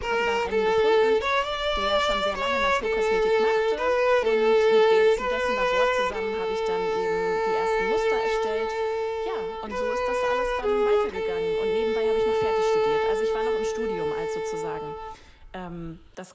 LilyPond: \new Staff \with { instrumentName = "violin" } { \time 4/4 \tempo 4 = 127 ais'4 a'4. cis''8 d''4~ | d''4 cis''4 a'2 | b'4 a'2 b'4~ | b'4 a'2.~ |
a'1~ | a'8 b'2 gis'4 a'8~ | a'1~ | a'1 | }